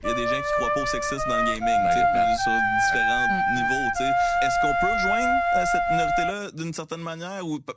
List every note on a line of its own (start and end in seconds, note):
0.03 1.16 D5
1.16 1.55 D#5
1.60 2.37 F5
2.37 3.95 G5
3.95 6.31 F5